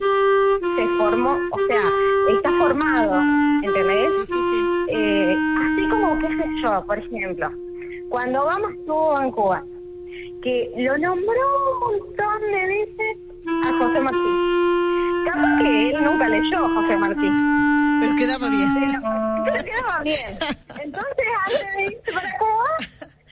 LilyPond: \new Staff \with { instrumentName = "clarinet" } { \time 4/4 \tempo 4 = 98 g'4 f'4. g'16 gis'16 g'4 | f'8 dis'8 d'4 g'4 f'4 | dis'2. f'4~ | f'1~ |
f'1~ | f'2 e'4 f'4~ | f'4 d'4 dis'4 e'4 | d'2 cis'4 a4 | }